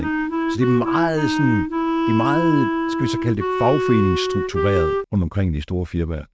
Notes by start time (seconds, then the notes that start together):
0.00 D#4
0.28 E4
0.57 F#4
0.81 E4
1.13 D#4
1.68 E4
3.37 F#4
4.52 G4